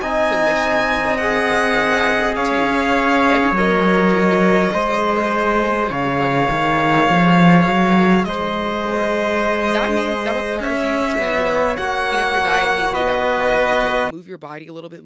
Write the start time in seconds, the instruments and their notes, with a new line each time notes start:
0.00 cello C4, trombone D#4, trumpet D#5, violin G#5
1.16 trombone G#4, violin F#5
2.35 cello C#4, trumpet C#5, violin F5
3.51 cello F#3, trombone A#4, violin D#5
4.70 cello G#3, trombone G#4, trumpet C5
5.89 cello C#3, trumpet C#5, violin F5
6.50 cello D#3
7.09 cello F3
7.66 cello F#3
8.24 cello G#3, trumpet C5, violin D#5
10.59 cello C#4, trumpet C#5, violin E5
11.18 cello B3
11.76 cello A#3, trombone F#4, violin F#5
12.93 cello B3, trumpet B4, violin D#5